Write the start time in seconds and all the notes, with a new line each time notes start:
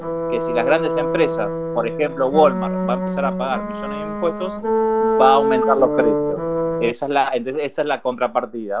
0.00 E3
2.31 F#3
3.50 G#3
4.62 A3
5.76 D3
6.35 E3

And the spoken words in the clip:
Que si las grandes empresas, por ejemplo Walmart, va a empezar a pagar millones de impuestos, va a aumentar los precios. Esa es la, entonces, esa es la contrapartida.